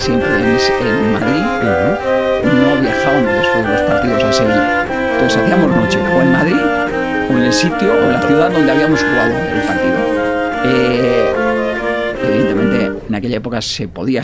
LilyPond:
<<
  \new Staff \with { instrumentName = "clarinet" } { \time 4/4 \tempo 4 = 148 c''2. f''4~ | f''4 dis''4 d''4 g''4 | a''4 g''8 f''8 e''4 f''4 | g''2 a''2 |
f''4 g''4 gis''4 f''4~ | f''4 g''4 gis''4 g''4~ | g''4 f''2 dis''4 | f''8 dis''8 d''4 c''4 ais'4 | }
  \new Staff \with { instrumentName = "horn" } { \time 4/4 g'2 a'4 b'8 c''8 | d''4 c''4 b'4 c''4~ | c''4 d''4 c''4. b'8 | c''1 |
ais'4. gis'8 c''4 ais'4~ | ais'1 | c''2 ais'4 c''4~ | c''4 ais'4 g'2 | }
  \new Staff \with { instrumentName = "cello" } { \time 4/4 dis'8 f'8 g'4 f'8 g'8 gis'4 | g'2 f'4 g'4 | f'4 d'4 g'4 f'4 | e'2 f'2 |
d'4 dis'2 d'4~ | d'4 dis'4 f'4 dis'4~ | dis'2 d'4 g'4 | f'2 dis'4 d'4 | }
  \new Staff \with { instrumentName = "double bass" } { \time 4/4 c'8 d'8 dis'2 d'8 c'8 | b4 c'4 d'4 e'4 | f'4 b4 c'4 d'4 | c'8 ais8 a8 g8 f8 g8 f4 |
ais4 c'4 gis4 ais4~ | ais4 dis'4 d'4 dis'8 d'8 | c'8 ais8 gis4 ais2 | a4 ais4 c'4 g4 | }
>>